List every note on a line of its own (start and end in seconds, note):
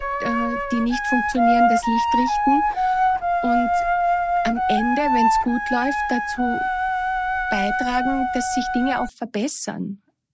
0.00 0.88 C#5
0.89 1.35 G#5
1.35 1.81 F5
1.82 2.27 A#5
2.27 2.73 G#5
2.74 3.19 F#5
3.20 4.55 F5
4.55 4.77 F#5
4.77 4.98 G#5
4.98 5.43 A5
5.47 6.36 G#5
6.36 9.09 F#5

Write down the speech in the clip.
äh, die nicht funktionieren, das Licht richten und am Ende, wenn es gut läuft, dazu beitragen, dass sich Dinge auch verbessern.